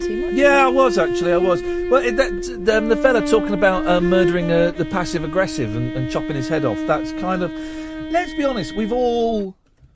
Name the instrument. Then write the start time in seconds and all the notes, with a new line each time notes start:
viola
0.00 F4
2.70 D4
3.71 D#4
4.01 F4
4.39 D4
4.74 D#4